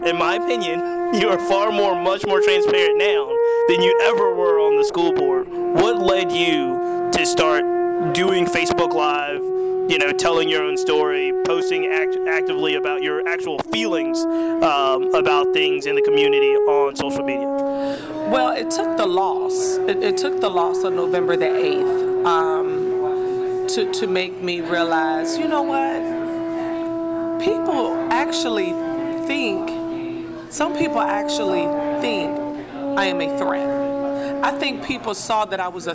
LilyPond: \new Staff \with { instrumentName = "horn" } { \time 4/4 \tempo 4 = 55 f'2 gis'4 ais'4 | gis'8 fis'8 f'2.~ | f'8 fis'2.~ fis'8~ | fis'8 e'4 fis'4 gis'4 cis'8~ |
cis'8 dis'8 e'8 fis'2~ fis'8~ | fis'2~ fis'8 e'4.~ | e'1 | d'2 cis'2 | }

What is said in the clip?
in my opinion, you are far more, much more transparent now than you ever were on the school board. What led you to start doing Facebook Live? you know, telling your own story, posting act- actively about your actual feelings um, about things in the community on social media? Well, it took the loss. It, it took the loss on November the 8th um, to, to make me realize, you know what? People actually think, some people actually think I am a threat. I think people saw that I was a